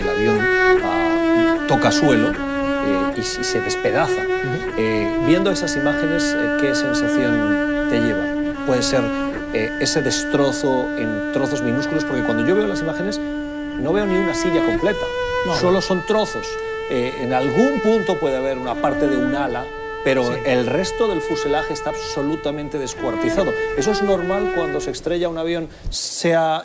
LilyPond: \new Staff \with { instrumentName = "cello" } { \time 4/4 \tempo 4 = 77 gis'8 fis'8 e'4 d'4 cis'4 | fis'2 e'4 d'4~ | d'2. cis'4 | d'1~ |
d'2 e'4 b'4 | a'1 | d'4 a'2.~ | a'4. e'8 a'8 g'8 fis'4 | }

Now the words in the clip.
el avión ah, toca suelo eh, y, se despedaza. Eh, viendo esas imágenes, ¿qué sensación te lleva? Puede ser eh, ese destrozo en trozos minúsculos, porque cuando yo veo las imágenes no veo ni una silla completa, solo son trozos. Eh, en algún punto puede haber una parte de un ala, pero el resto del fuselaje está absolutamente descuartizado. ¿Eso es normal cuando se estrella un avión, sea